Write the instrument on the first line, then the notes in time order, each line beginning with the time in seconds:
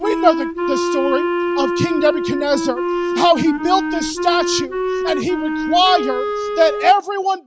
clarinet
0.00 E4
0.54 F4
2.48 E4
2.73 F4
3.30 D#4
3.44 D4
3.57 D#4
4.13 F4
4.67 F#4
5.25 D#4
5.81 G#4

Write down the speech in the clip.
we know the, the story of King Nebuchadnezzar, how he built this statue and he required that everyone